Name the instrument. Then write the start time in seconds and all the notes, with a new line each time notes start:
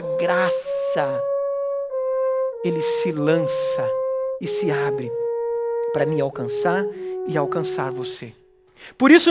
horn
0.00 C5
0.63 C#5
1.89 C5
2.52 A#4
3.16 C5
4.41 G#4
5.02 A#4
6.32 G#4
6.92 F#4